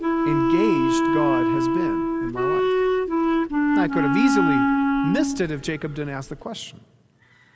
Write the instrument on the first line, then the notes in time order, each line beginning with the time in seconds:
clarinet
0.00 E4
2.33 F#4
3.07 E4
3.49 D4
3.86 C#4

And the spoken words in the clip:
engaged God has been in my life. I could have easily missed it if Jacob didn't ask the question.